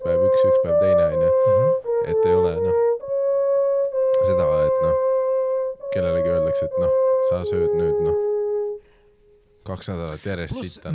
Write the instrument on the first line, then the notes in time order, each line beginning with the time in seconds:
horn
0.00 C5
0.66 D5
1.11 C5
1.84 A#4
2.06 A4
2.52 A#4
3.00 C#5
3.91 C5
5.80 C#5
6.70 C5
7.40 G#4